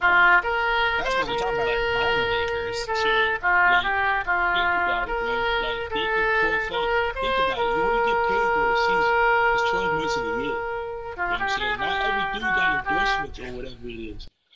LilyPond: \new Staff \with { instrumentName = "oboe" } { \time 4/4 \tempo 4 = 145 f'4 ais'4. c''8 ais'4~ | ais'2. a'4~ | a'16 f'4 g'4 f'4.~ f'16~ | f'16 ais'2 a'4.~ a'16~ |
a'16 ais'4 c''4 ais'4.~ ais'16~ | ais'1~ | ais'2. f'8 g'8 | gis'8 g'4. fis'4 g'4 | }